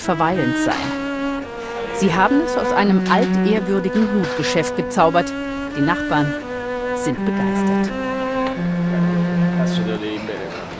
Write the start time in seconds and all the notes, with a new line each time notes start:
0.02 E4
0.35 D#4
0.71 C#4
1.42 A#3
2.16 B3
2.84 F#3
3.58 B3
4.99 C#4
5.71 D4
6.41 B3
7.16 G3
7.88 C4
8.56 F3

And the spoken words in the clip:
Verweilens sein. Sie haben es aus einem altehrwürdigen Hutgeschäft gezaubert. Die Nachbarn sind begeistert.